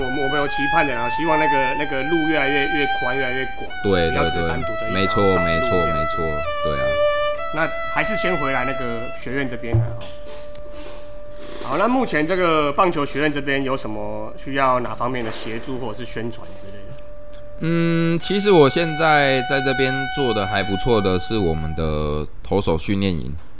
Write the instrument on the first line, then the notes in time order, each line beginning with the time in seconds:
violin
0.00 F#5
0.46 G#5
0.90 A5
1.82 G5
3.69 F#5
4.61 E5
6.44 D5
7.37 E5
9.20 D5
18.21 F#5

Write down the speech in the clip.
我们我们有期盼的，然后希望那个那个路越来越越宽，越来越广，对对只是单独的对，没错没错。没错，对啊。那还是先回来那个学院这边来哈。好，那目前这个棒球学院这边有什么需要哪方面的协助或者是宣传之类的？嗯，其实我现在在这边做的还不错的是我们的投手训练营，